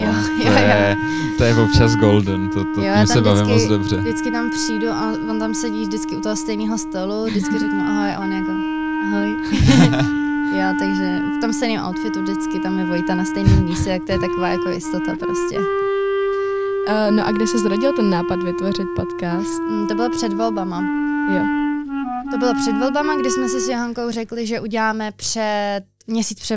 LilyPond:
\new Staff \with { instrumentName = "clarinet" } { \time 4/4 \tempo 4 = 81 dis'2 d'4 dis'4~ | dis'1~ | dis'2 d'4 dis'4~ | dis'4 d'2. |
dis'2. f'4 | dis'8 f'8 g'2 f'4~ | f'2 e'2 | d'4. cis'16 b16 cis'4 fis'4 | }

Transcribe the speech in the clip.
Jo, jo, to, je, jo. to je občas golden, to, to jo, tím se bavím moc dobře. Vždycky tam přijdu a on tam sedí vždycky u toho stejného stolu, vždycky řeknu ahoj a on jako ahoj. jo, takže v tom stejném outfitu vždycky tam je Vojta na stejném místě, jak to je taková jako jistota prostě. Uh, no a kde se zrodil ten nápad vytvořit podcast? Mm, to bylo před volbama. Jo. To bylo před volbama, kdy jsme si s Johankou řekli, že uděláme před měsíc před